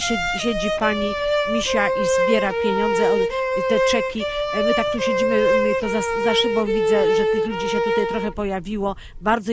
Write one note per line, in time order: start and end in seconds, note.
0.00 0.39 F5
0.39 0.80 D#5
0.81 1.64 D5
1.65 2.48 C5
2.48 3.30 A#4
3.30 4.13 C5
4.19 4.98 D5
4.98 5.81 C5
5.81 6.65 A#4
6.66 7.49 A4
7.49 8.32 A#4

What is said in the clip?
siedzi, siedzi pani Misia i zbiera pieniądze, te czeki. E, My tak tu siedzimy, my to za, za szybą widzę, że tych ludzi się tutaj trochę pojawiło. Bardzo